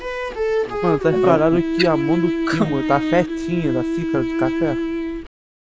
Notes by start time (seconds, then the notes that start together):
0.00 B4
0.35 A4
0.69 G#4
1.01 F#4
1.34 E4
2.61 D#4
3.27 E4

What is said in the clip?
O- Mano, vocês cu. que a mão do Timo tá certinha da xícara de café?